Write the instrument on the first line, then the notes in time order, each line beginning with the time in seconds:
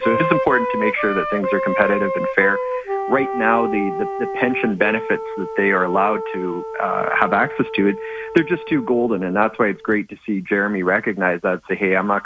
saxophone
0.00 C5
0.47 B4
0.95 D5
1.41 C5
2.37 B4
2.84 G4
4.74 A4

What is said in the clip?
So it is important to make sure that things are competitive and fair. Right now, the, the, the pension benefits that they are allowed to uh, have access to, it, they're just too golden. And that's why it's great to see Jeremy recognize that, and say, hey, I'm not